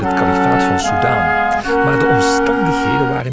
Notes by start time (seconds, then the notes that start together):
0.00 F#3 C#4 A4 F#5
0.81 G#3 B3 G#4 F5
1.63 A#3 C#4 F#4 F#5
2.42 A#4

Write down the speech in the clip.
het kalifaat van Soudaan. Maar de omstandigheden waren